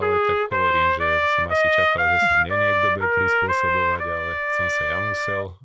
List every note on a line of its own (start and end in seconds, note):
0.01 0.50 G#4
0.51 0.99 C5
0.99 1.49 D5
1.49 1.97 D#5
1.97 2.47 F5
2.49 2.99 D5
3.00 3.48 A#4
3.48 3.97 C5
3.99 5.45 D5